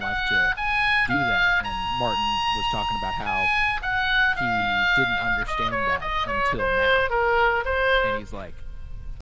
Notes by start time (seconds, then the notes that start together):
0.00 F#5
0.57 G#5
1.09 F5
1.64 A#5
3.26 G#5
3.82 F#5
4.36 F5
5.46 D#5
5.70 C#5
6.00 D#5
6.27 C#5
6.58 C5
7.09 A#4
7.65 C5